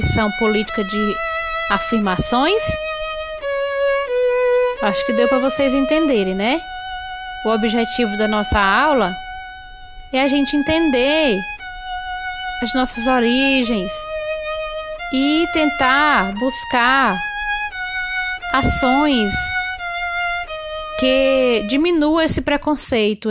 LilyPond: \new Staff \with { instrumentName = "violin" } { \time 4/4 \tempo 4 = 88 fis''4 e''2 dis''4~ | dis''4 cis''4 b'4 cis''4 | dis''4 fis''2.~ | fis''2. gis''4~ |
gis''4 fis''2 gis''4 | dis''2 f''2 | ais''4 gis''4 fis''4 f''4 | fis''4 f''4 dis''2 | }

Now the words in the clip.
são políticas de afirmações? Acho que deu para vocês entenderem, né? O objetivo da nossa aula é a gente entender as nossas origens e tentar buscar ações que diminuam esse preconceito,